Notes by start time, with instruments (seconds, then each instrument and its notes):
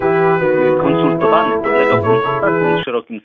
0.00 tuba E3, trombone E4, horn G4, trumpet B4
0.39 tuba D#3, trombone B3, horn F#4
0.80 tuba E3, horn E4, trumpet G#4
1.19 tuba A3, trombone A3, trumpet C#5
1.61 tuba G#3, trombone B3, trumpet E5
2.02 trombone A3, tuba A3, trumpet C#5
2.23 tuba C#3, trombone E4, horn A4
2.41 tuba E3, horn G#4, trumpet B4
2.61 trombone D4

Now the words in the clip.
konsultowany, podlegał Mhm. konsultacjom szerokim